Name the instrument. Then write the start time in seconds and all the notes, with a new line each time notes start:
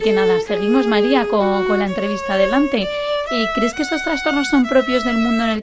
violin
0.00 A4
0.47 G#4
1.40 F#4
1.87 C#5
2.81 D5
3.26 E5
3.73 F#5
4.63 E5